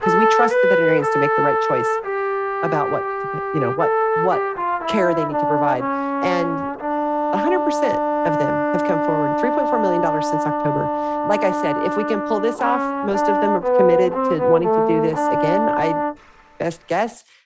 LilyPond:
\new Staff \with { instrumentName = "trombone" } { \time 4/4 \tempo 4 = 119 a'4 b'4 a'2 | g'2.~ g'8 a'8~ | a'8 g'8 f'8 e'4 d'4 cis'8~ | cis'4. d'2~ d'8~ |
d'1~ | d'1~ | d'4 cis'4 d'4 b4 | c'8 b8 a4 d'2 | }